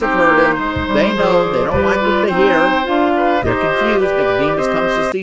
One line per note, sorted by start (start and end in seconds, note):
0.00 0.28 C4
0.00 1.13 D#4
0.00 0.55 G4
0.00 1.17 C5
0.28 0.57 A#3
0.55 0.87 G#3
0.55 1.69 C5
0.87 1.14 G3
1.13 1.71 F3
1.13 1.71 G#4
1.13 2.28 D5
1.71 2.28 G3
1.71 2.00 G4
1.71 2.26 B4
2.00 2.29 F4
2.26 2.86 C4
2.26 2.83 D#4
2.26 3.12 C5
2.26 2.85 G5
2.83 3.44 D4
2.83 3.40 F4
2.83 3.42 F5
3.16 3.45 B4
3.42 3.73 D#4
3.42 5.12 G4
3.42 3.99 C5
3.42 3.99 D#5
3.73 4.01 F4
3.99 4.56 G4
3.99 4.56 B4
3.99 4.57 D5
4.56 5.12 C4
4.56 5.12 C5
4.56 5.12 D#5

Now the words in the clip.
have heard him. They know. They don't like what they hear. They're confused. Nicodemus comes to see